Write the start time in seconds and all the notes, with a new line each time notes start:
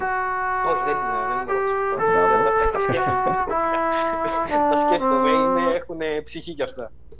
0.00 F#4
1.47 G4
1.98 A4
2.73 G4
2.97 F#4
3.49 E4
4.49 D4
4.99 C4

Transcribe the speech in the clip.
Όχι, δεν είμαι, δεν είμαι από αυτούς που πάω Τα, τα, σκέφτομαι. τα σκέφτομαι, είναι, έχουν ψυχή για αυτά.